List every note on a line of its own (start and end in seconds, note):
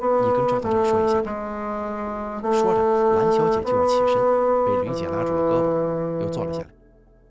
0.00 0.60 B3
0.62 1.22 A3
1.24 2.42 G#3
2.42 3.62 A3
3.63 4.83 B3
4.85 6.63 E3